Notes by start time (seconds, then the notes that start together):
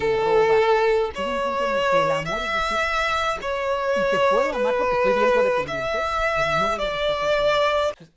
0.00 A4
1.14 C#5
2.25 E5
3.41 C#5
4.52 B4
5.67 E5
6.78 D5